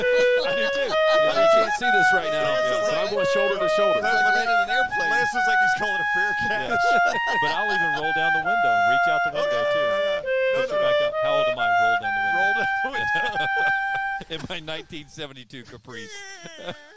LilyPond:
\new Staff \with { instrumentName = "clarinet" } { \time 4/4 \tempo 4 = 135 b'4 cis''4 dis''4 e''8. gis''16 | fis''4 dis''2 cis''4 | dis''4 fis''4 f''8 fis''8 gis''4 | fis''4 gis''2 f''4 |
ais''4 gis''4 g''4 f''4~ | f''4 d''2 c''4 | d''4 dis''4 f''4 g''4~ | g''4 gis''4 g''2 | }